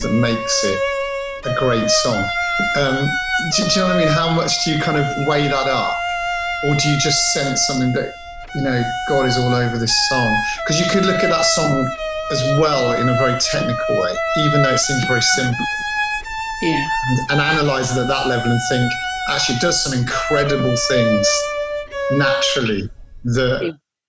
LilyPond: \new Staff \with { instrumentName = "violin" } { \time 4/4 \tempo 4 = 85 cis''2 dis''4 f''4 | fis''4 dis''4 f''2~ | f''1 | fis''2 gis''4 e''4~ |
e''4 dis''4 e''4 dis''4 | e''4 fis''4 gis''4 a''4~ | a''8 g''8 fis''2.~ | fis''8 e''8 d''2 cis''4 | }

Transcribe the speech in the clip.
that makes it a great song. Um, do, do you know what I mean? How much do you kind of weigh that up? Or do you just sense something that you know, God is all over this song. Because you could look at that song as well in a very technical way, even though it seems very simple. Yeah. And, and analyze it at that level and think, actually, it does some incredible things naturally that,